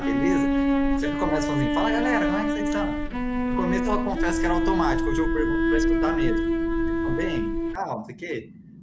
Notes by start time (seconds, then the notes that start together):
0.00 C#4
1.02 D4
3.11 B3
4.15 E4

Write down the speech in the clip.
Beleza? Eu sempre começo falando assim: fala galera, como é que vocês estão? No começo eu confesso que era automático, hoje eu pergunto para escutar mesmo. Vocês estão bem? Calma, não sei o quê.